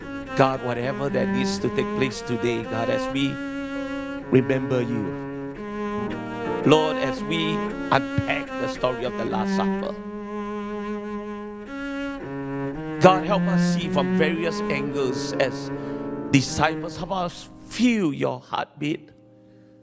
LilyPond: \new Staff \with { instrumentName = "cello" } { \time 4/4 \tempo 4 = 113 cis'8 c'8 ais8 gis8 g4 gis4 | ais4 c'4 cis'2 | cis2~ cis8 gis4 ais8~ | ais8 c'4 gis4 cis'4. |
c'8 ais8 gis8 g4 gis4.~ | gis2 cis'4 cis4 | dis4 f4 fis4 gis4 | cis2. dis4 | }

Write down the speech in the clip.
God, whatever that needs to take place today, God, as we remember you. Lord, as we unpack the story of the Last Supper. God, help us see from various angles as disciples. Help us feel your heartbeat.